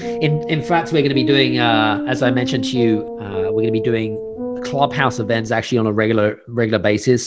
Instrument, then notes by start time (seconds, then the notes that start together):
tuba
0.00 A#3
1.12 D#4
1.65 D4
2.19 C4
2.74 A#3
3.31 A3
4.36 B3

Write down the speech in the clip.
in in fact, we're going to be doing, uh, as I mentioned to you, uh, we're going to be doing clubhouse events actually on a regular regular basis.